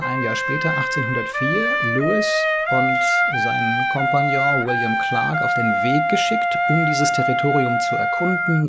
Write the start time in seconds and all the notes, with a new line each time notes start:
0.01 C5
1.33 D5
1.99 D#5
2.65 F5
3.32 G5
3.98 F5
4.67 G5
5.32 F5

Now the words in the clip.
ein Jahr später, 1804, Lewis und seinen Kompagnon William Clark auf den Weg geschickt, um dieses Territorium zu erkunden,